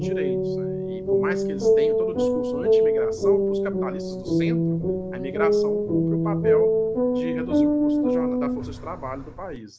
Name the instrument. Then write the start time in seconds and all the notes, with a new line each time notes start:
tuba
0.00 F#3
1.06 G3
1.60 A3
2.15 B3
2.63 A3
3.21 G3
3.72 F#3
4.27 E3
4.82 F#3
5.33 G#3
5.88 E3
6.42 A3
6.95 B3
7.50 D4
8.03 B3